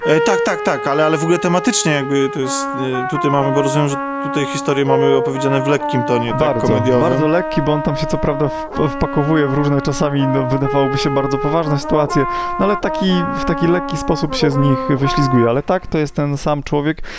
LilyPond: \new Staff \with { instrumentName = "trombone" } { \time 4/4 \tempo 4 = 124 ais'4 gis'2.~ | gis'4 cis'4 fis'8 f'8 dis'4 | cis'2 ais4 dis'4 | d'4 dis'2.~ |
dis'2 cis'2~ | cis'4 dis'4 gis'2 | cis'8 dis'8 f'4. dis'8 cis'4~ | cis'4. c'16 ais16 c'4 f'4 | }